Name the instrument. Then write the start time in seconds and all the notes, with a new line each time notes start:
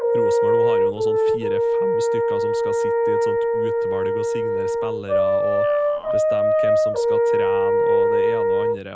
horn
0.00 A#4
0.96 A4
1.40 A#4
5.07 D5
6.03 D#5
6.94 A#4